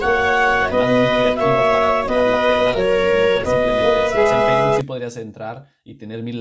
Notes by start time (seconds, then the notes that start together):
0.00 A#3 F#4 C#5 F#5
0.70 B3 B4 D#5
1.35 A#3 C#5 E5
2.07 B3 B4 D#5
2.73 F#3 A#4 C#5
3.44 B3 B4 D#5
3.83 A#3
4.10 G#3 G#4 E5